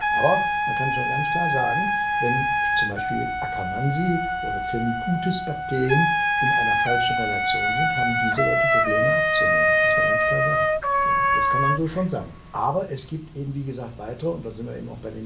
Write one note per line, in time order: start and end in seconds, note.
0.00 2.94 G#5
2.94 5.88 F#5
5.88 6.86 G#5
6.86 8.34 F#5
8.36 8.84 E5
8.84 10.81 D#5
10.82 11.81 C#5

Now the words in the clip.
Aber man kann schon ganz klar sagen, wenn zum Beispiel Akkermansi oder Firmicutes Bakterien in einer falschen Relation sind, haben diese Leute Probleme abzunehmen. Muss man ganz klar sagen. Ja, das kann man so schon sagen. Aber es gibt eben, wie gesagt, weitere, und da sind wir eben auch bei den